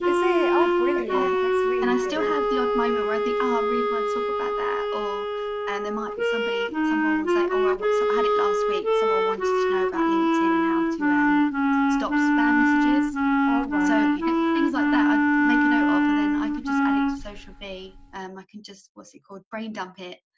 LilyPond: \new Staff \with { instrumentName = "clarinet" } { \time 4/4 \tempo 4 = 112 f'2 fis'2 | gis'1~ | gis'2.~ gis'8 ais'8~ | ais'8 dis'4 f'8 fis'8 gis'4.~ |
gis'8 a'4 fis'4 e'4.~ | e'8 d'4 cis'4 d'4.~ | d'8 cis'4 d'4 e'4 d'8~ | d'2. cis'4 | }